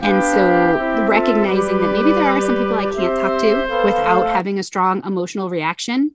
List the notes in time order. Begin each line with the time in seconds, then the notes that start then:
0.00 B3 D4 G4 F5
0.72 C4 E4 E5
1.09 F4 A4
1.45 G3 B4 D5
1.52 G4
2.93 C4 C5 E5
3.67 B3 A4 F5
4.03 A3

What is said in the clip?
And so the recognizing that maybe there are some people I can't talk to without having a strong emotional reaction.